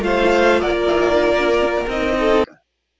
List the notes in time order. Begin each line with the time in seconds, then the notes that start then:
0.00 A3 F4 C5 F5
0.60 A#3 A#4 D5
1.87 C4 D#4 D#5
2.19 A4